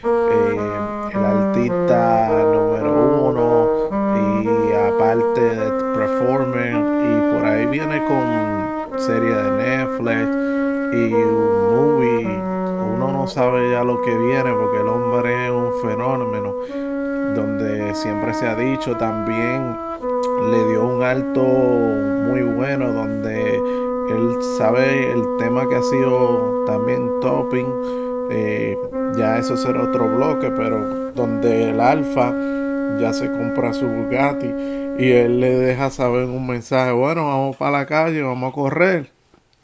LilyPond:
\new Staff \with { instrumentName = "bassoon" } { \time 4/4 \tempo 4 = 54 ais8 gis8 g8 f8 dis8 d8 dis8 g8 | ais4 c'4 d'4 dis'4 | c'4 cis'4 ais4 fis4 | b2. cis'4 |
dis'4 e'4 b4 cis'4~ | cis'4 b2.~ | b2 c'2 | cis'1 | }